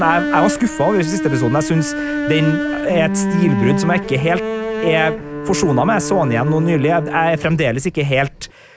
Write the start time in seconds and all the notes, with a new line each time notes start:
0.00 D4
0.58 D#4
1.73 D4
2.88 G3
4.02 A3
5.18 D3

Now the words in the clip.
Jeg, jeg var skuffa over siste episoden. Jeg syns den er et stilbrudd som jeg ikke helt er forsona med. Jeg så den igjen nå nylig. Jeg er fremdeles ikke helt